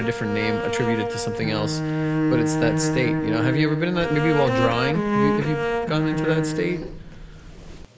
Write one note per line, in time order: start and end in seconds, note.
0.00 1.42 A#3
1.42 4.00 D#3
4.00 4.48 A#3
4.48 4.71 C4
4.71 4.94 A#3
4.94 5.41 G#3
5.44 5.87 A#3
5.87 6.82 D#3